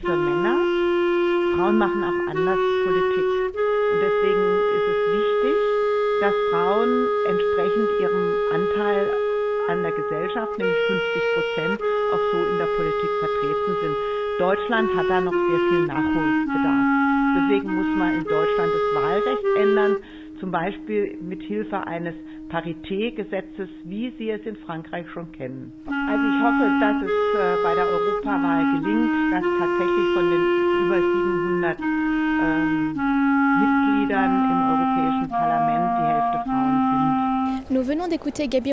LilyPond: \new Staff \with { instrumentName = "clarinet" } { \time 4/4 \tempo 4 = 51 f'2 fis'4 gis'4~ | gis'1~ | gis'4 ais'4 gis'2~ | gis'8 fis'8 f'8 dis'8 cis'4 dis'8 gis'8~ |
gis'8 g'8 dis'2.~ | dis'2 cis'4 gis'4 | cis'8 dis'8 f'2 dis'4 | cis'4 c'4 ais4 c'4 | }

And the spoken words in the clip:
für Männer. Frauen machen auch anders Politik. Und deswegen ist es wichtig, dass Frauen entsprechend ihrem Anteil an der Gesellschaft, nämlich 50 Prozent, auch so in der Politik vertreten sind. Deutschland hat da noch sehr viel Nachholbedarf. Deswegen muss man in Deutschland das Wahlrecht ändern, zum Beispiel mit Hilfe eines Paritätgesetzes, wie Sie es in Frankreich schon kennen. Also ich hoffe, dass es bei der Europawahl gelingt, dass tatsächlich von den über 700 ähm, Mitgliedern im Europäischen Parlament die Hälfte Frauen sind. Nous venons d'écouter Gabi